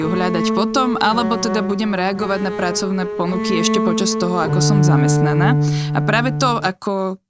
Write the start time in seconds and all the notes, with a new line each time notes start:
0.03 A3
1.10 F#3
2.20 G#3
3.31 A3
4.46 D3